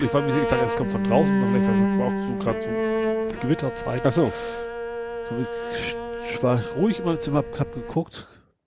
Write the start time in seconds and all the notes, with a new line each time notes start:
0.01 A#3
0.81 G3
2.50 A3
3.35 A#3